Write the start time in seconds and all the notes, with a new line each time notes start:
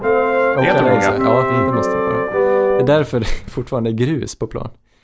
0.00 A3 C4 C5 F5
0.57 B3 D4 G4 G5
0.86 F5
1.15 C4 E5
1.72 F#3 A4 D5
2.31 G3 B3 G4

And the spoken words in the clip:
Oakland Ace, ja. ja, Mm. det måste det vara. Det är därför det fortfarande är grus på plan.